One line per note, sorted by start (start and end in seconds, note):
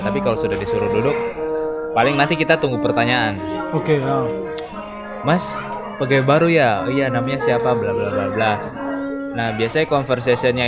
0.00 0.32 G3
0.32 0.64 D#3
0.64 1.31 A#3
1.35 2.02 D#3
2.02 2.69 D#4
2.70 3.35 D4
3.35 4.00 D#4
4.00 4.67 D#3
4.72 6.72 G#3
6.72 7.06 C#4
7.06 7.39 C4
7.39 8.07 A#3
8.09 8.37 C4
8.37 8.70 G#3
8.74 9.41 C#4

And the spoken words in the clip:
Tapi kalau sudah disuruh duduk, paling nanti kita tunggu pertanyaan. Oke, oh. Mas, pegawai baru ya? Oh iya, namanya siapa? Bla bla bla bla. Nah, biasanya conversationnya